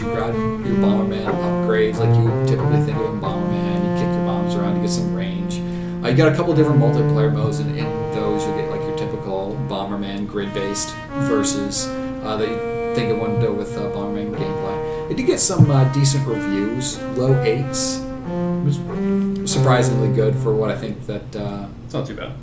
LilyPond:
\new Staff \with { instrumentName = "double bass" } { \time 4/4 \tempo 4 = 92 ais8 a8 g4 f4 ais,8 c8 | d8 dis8 f2.~ | f2 d2 | dis1 |
dis'4 cis'4 c'4 ais4~ | ais2 dis2 | dis'4 d'4 c'8 b8 c'4 | f4 g4 c2 | }